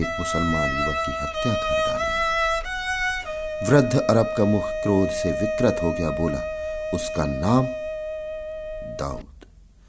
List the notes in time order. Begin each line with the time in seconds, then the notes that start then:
0.01 E5
1.33 D#5
1.98 E5
2.64 F#5
3.25 D#5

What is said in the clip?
एक मुसलमान युवक की हत्या कर डाली है। वृद्ध अरब का मुख क्रोध से विकृत हो गया, बोला, उसका नाम दाऊद,